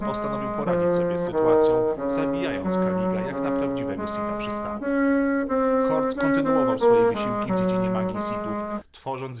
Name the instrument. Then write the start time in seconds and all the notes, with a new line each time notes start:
bassoon
0.00 G#3
0.64 F3
1.31 D#3
1.95 C#3
2.63 F#3
3.29 C#3
3.96 G#3
4.80 C#4
5.48 C4
6.15 C#4
6.43 C4
6.79 A#3
7.13 G#3
7.47 F#3
8.13 G#3